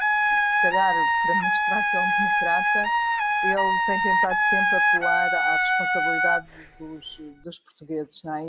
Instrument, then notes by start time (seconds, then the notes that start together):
trumpet
0.00 G#5
0.71 A#5
1.41 G#5
2.84 A#5
3.19 G#5
3.56 A#5
4.29 G#5
5.01 F#5